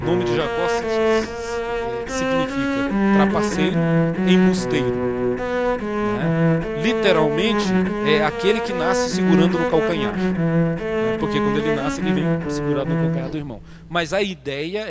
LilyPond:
\new Staff \with { instrumentName = "cello" } { \time 4/4 \tempo 4 = 145 ais,4 ais4 a4 ais4~ | ais4 c'4 cis'4 g4 | gis8 fis8 e4 fis4 b,4~ | b,4 b4 gis4 e4 |
a2 gis8 fis8 gis4 | ais4 b4 fis4 b8 a8 | gis8 fis8 e4 a4 gis4 | a8 cis'8 fis8 e8 d4 e4 | }